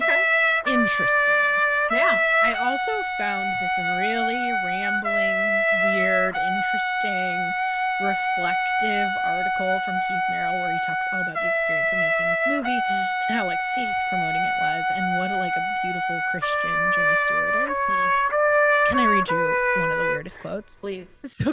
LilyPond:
\new Staff \with { instrumentName = "trumpet" } { \time 4/4 \tempo 4 = 95 e''4 d''2 e''4 | fis''1 | e''2 fis''2~ | fis''1~ |
fis''2 e''2 | fis''1~ | fis''2 d''2 | cis''4 d''4 cis''8 b'4. | }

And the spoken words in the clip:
Okay. Interesting. Yeah. I also found this really rambling, weird, interesting, reflective article from Keith Merrill where he talks all about the experience of making this movie mm. and how like faith promoting it was and what like a beautiful Christian Jimmy Stewart is. Mm. Can I read you one of the weirdest quotes? Please. So